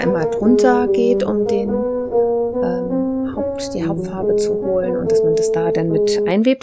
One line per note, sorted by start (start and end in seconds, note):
0.01 0.19 B3
0.19 0.40 A#3
0.43 0.85 G#3
0.85 1.25 G3
1.25 1.45 G#3
1.45 1.66 A#3
1.67 2.09 B3
2.11 2.52 A#3
2.52 2.89 B3
2.89 3.31 C4
3.36 3.77 C#4
3.77 3.96 E3
3.96 4.17 F#3
4.21 4.61 G#3
4.61 4.82 C#4
4.82 5.03 B3
5.04 5.88 A3
5.89 6.31 G#3